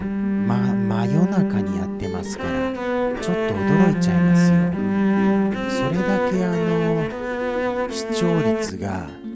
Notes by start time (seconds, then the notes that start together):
0.00 G3
2.38 C4
2.75 B3
3.20 A3
3.55 G3
3.93 F3
4.73 G3
5.54 C4
5.94 B3
6.33 A3
7.11 B3
7.89 A3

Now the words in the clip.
ま真夜中にやってますからちょっと驚いちゃいますよ。それだけあの視聴率が